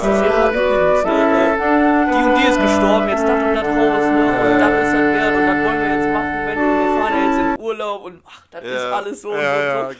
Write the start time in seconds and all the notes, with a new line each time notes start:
0.00 G3 G4 B4 E5
0.27 A3
0.52 B3 F#4 D5
1.03 C#4 E4 A4 E5
1.57 D4 F#5
2.06 B3 B4
2.54 G3 E5
3.10 A3 C#4 A4
3.58 D3 D4 F#5
6.54 D4 F#4 A5
7.07 C#4 E4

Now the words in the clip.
Ja, Ja, so, ja. ja übrigens, ne, Äh. die und die ist gestorben, jetzt das und das Haus, ne, Ja, und ja. das ist das wert und das wollen wir jetzt machen, Mensch, und wir fahren ja jetzt in Urlaub und ach, das ist Ja, alles so ja, und ja, so.